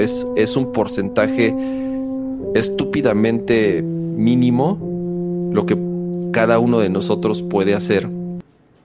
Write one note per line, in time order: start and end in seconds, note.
0.00 1.18 B3
1.18 2.38 C4
2.42 3.60 G3
3.60 4.80 E3
4.81 8.41 F3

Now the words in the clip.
Es, es un porcentaje estúpidamente mínimo lo que cada uno de nosotros puede hacer,